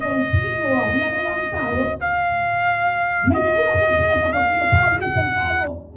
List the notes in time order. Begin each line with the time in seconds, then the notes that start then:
0.00 D#5
2.00 F5
3.33 D#5
4.32 F5
5.00 F#5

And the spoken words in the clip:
concilio había levantado, me llevó una sorpresa porque yo estaba allí sentado